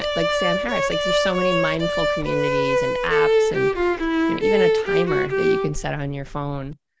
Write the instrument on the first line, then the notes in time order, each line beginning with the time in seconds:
violin
0.00 D5
0.69 C#5
0.90 D5
1.33 C#5
1.79 D5
2.24 B4
3.09 A4
3.53 G4
3.75 F4
3.99 E4
4.40 A4
4.85 G4
5.07 F#4
5.29 G4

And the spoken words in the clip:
like sam harris like there's so many mindful communities and apps and you know even a timer that you can set on your phone